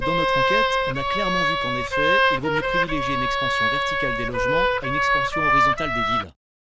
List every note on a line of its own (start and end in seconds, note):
0.00 0.94 C5
0.94 1.90 C#5
1.90 2.38 C5
2.43 2.61 A#4
2.61 2.85 C5
2.87 4.31 C#5
4.32 4.80 B4
4.82 5.30 C#5
5.31 5.76 D5
5.76 6.24 E5